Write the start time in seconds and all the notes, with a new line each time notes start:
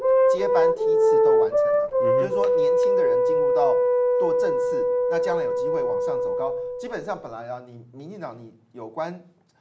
0.00 C5
0.38 B4
0.76 A4
1.51 D5
1.91 C5
2.29 B4